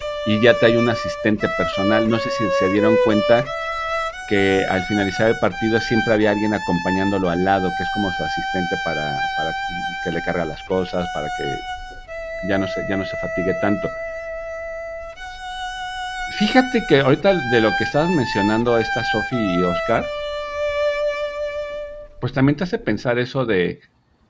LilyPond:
\new Staff \with { instrumentName = "violin" } { \time 4/4 \tempo 4 = 87 d''2 e''8 d''8 cis''4 | b'8 d''8 e''4 fis''2 | g''4 a''4. g''4.~ | g''2.~ g''8 fis''8~ |
fis''4. e''2~ e''8~ | e''2 fis''2~ | fis''4 g''4 a''4 g''4 | e''4 d''2. | }